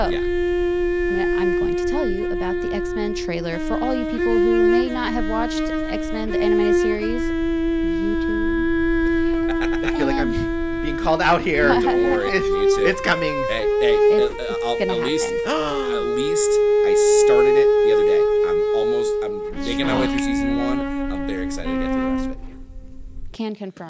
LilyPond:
\new Staff \with { instrumentName = "viola" } { \time 4/4 \tempo 4 = 86 f'1~ | f'4 dis'4 f'4 dis'4~ | dis'4 f'4 e'2~ | e'1~ |
e'8 f'4 g'4 c''4 gis'8~ | gis'8 ais'2 gis'4.~ | gis'1 | cis'2. c'4 | }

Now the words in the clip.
So- Yeah, I'm gonna, I'm going to tell you about the X Men trailer for all you people who may not have watched X Men the animated series. You too. I feel like I'm being called out here. Don't worry, It's- me too. It's coming. hey, hey. It's- uh, it's I'll, gonna at least, at least I started it the other day. I'm almost. I'm making my way through season one. I'm very excited to get through the rest of it. Can confirm.